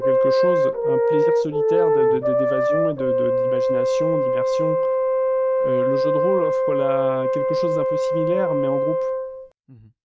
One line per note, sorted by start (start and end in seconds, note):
0.00 0.73 C5
0.74 1.47 A#4
1.51 2.22 A4
2.22 2.95 D5
2.96 9.52 C5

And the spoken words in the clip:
quelque chose, un plaisir solitaire de- d'évasion et d'imagination, d'immersion. Euh, le jeu de rôle offre la, quelque chose d'un peu similaire, mais en groupe Mhm.